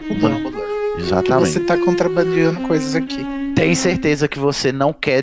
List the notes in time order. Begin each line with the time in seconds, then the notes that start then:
0.00 D#4
0.52 G#4
1.02 F#4
1.54 F4
2.02 F#4
2.55 C4
3.07 C#4
3.61 C4